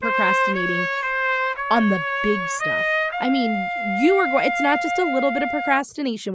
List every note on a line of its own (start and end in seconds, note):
0.02 0.53 C5
0.54 1.03 C#5
1.03 1.54 C5
1.56 2.59 C#5
2.59 3.11 D#5
3.11 5.81 F5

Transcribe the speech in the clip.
procrastinating on the big stuff. I mean, you are going, it's not just a little bit of procrastination.